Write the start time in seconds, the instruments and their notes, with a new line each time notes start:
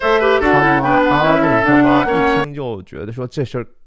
0.00 bassoon A3, clarinet A4, oboe C5, flute E5
0.19 clarinet G4, oboe B4
0.40 bassoon D4, clarinet F#4, oboe A4, flute F#5
0.61 bassoon C#4, clarinet E4
0.82 bassoon B3, clarinet D4, oboe B4, flute G5
1.03 flute F#5
1.20 bassoon C#4, clarinet E4
1.26 flute E5
1.42 oboe A4
1.63 bassoon D4, clarinet D4, flute F#5
1.85 oboe B4
2.04 bassoon A#3, clarinet C#4, oboe C#5